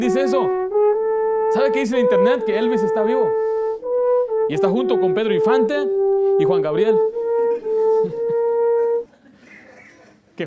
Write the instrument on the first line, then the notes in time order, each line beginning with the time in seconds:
horn
0.01 F#4
0.70 G#4
0.93 A4
1.91 B4
2.38 A4
3.82 B4
4.28 A4
4.53 G4
4.73 F#4
5.24 A4
5.72 G4
6.68 A4
7.12 A#4
7.62 A4
8.09 A#4